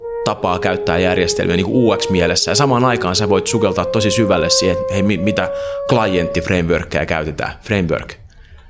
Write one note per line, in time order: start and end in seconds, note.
0.00 0.34 A#4
0.37 1.70 G#4
1.70 2.38 A#4
2.41 2.74 G#4
2.74 3.08 F#4
3.13 3.43 G#4
3.43 3.76 A#4
3.76 5.13 C5
5.14 6.51 C#5